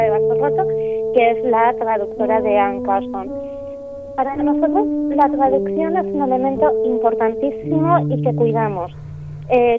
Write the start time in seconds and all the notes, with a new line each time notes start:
0.00 A3
2.17 B3
3.24 C#4
4.35 D4
5.44 G3
6.55 A3
7.63 D3